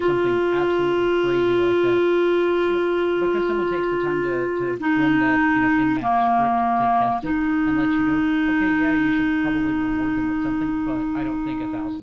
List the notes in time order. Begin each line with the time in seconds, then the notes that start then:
0.00 F4
4.79 D#4
6.00 A#3
7.22 D#4